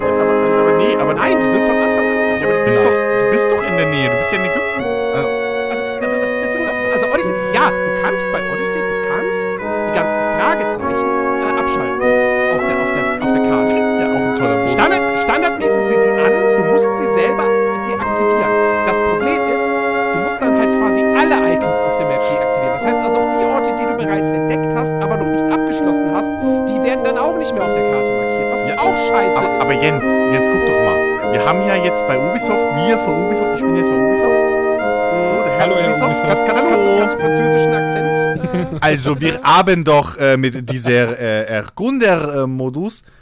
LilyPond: <<
  \new Staff \with { instrumentName = "trumpet" } { \time 4/4 \tempo 4 = 50 gis'4 dis''2 e''4 | fis''4 dis''4 cis''2 | b'4 cis''4 dis''8 e''8 fis''4 | f''4 dis''4 cis''4 c''4 |
f''4 dis''4 f''2 | g''2. f''4~ | f''4 dis''4 f''2 | dis''4 f''2 g''4 | }
  \new Staff \with { instrumentName = "horn" } { \time 4/4 dis'4 gis'4 c''4 cis''4~ | cis''4. b'4. ais'4 | gis'4 fis'2 gis'4~ | gis'4 ais'2 gis'4~ |
gis'4 g'4 c''4 ais'4~ | ais'2 c''2 | ais'8 gis'8 g'4 c''4 ais'8 gis'8 | g'4 c''4 ais'2 | }
  \new Staff \with { instrumentName = "trombone" } { \time 4/4 c'4 dis'4 gis'2 | fis'1 | dis'4 cis'4 b8 cis'8 dis'4 | cis'4 ais2 dis'4 |
cis'4 dis'2 d'4 | dis'1 | d'4 dis'2 d'4 | dis'2 d'4 ais4 | }
  \new Staff \with { instrumentName = "tuba" } { \time 4/4 gis4 c'4 gis4 cis'4 | ais4 b4 fis2 | gis4 ais4 b4 c'4 | cis'4 g2 gis4 |
cis'4 c'4 gis4 ais4 | dis4 dis'8 d'8 c'8 ais8 gis4 | ais4 c'8 ais8 gis4 ais4 | c'8 ais8 gis4 ais4 dis4 | }
>>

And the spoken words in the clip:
Ja, aber, aber nee, aber. Nein, die sind von Anfang an da. Ja, aber du bist Nein. doch, du bist doch in der Nähe. Du bist ja in Ägypten. Also, Also, also das, beziehungsweise, also Odyssey, ja, du kannst bei Odyssey, du kannst die ganzen Fragezeichen äh, abschalten auf der, auf der, auf der Karte. ja, auch ein toller Modus. Standard, standardmäßig sind die an, du musst sie selber deaktivieren. Das Problem ist, du musst dann halt quasi alle Icons auf der Map deaktivieren. Das heißt also auch die Orte, die du bereits entdeckt hast, aber noch nicht abgeschlossen hast, die werden dann auch nicht mehr auf der Karte markiert, was Ja, auch scheiße aber, ist. aber Jens, Jens, guck doch mal. Wir haben ja jetzt bei Ubisoft, wir von Ubisoft, ich bin jetzt mal Ubisoft. So, der Herr Hallo, Herr Ubisoft. kannst, kannst, Hallo. kannst, du, kannst du französischen Akzent? Äh, Also, wir haben doch äh, mit dieser äh, Erkunder-Modus.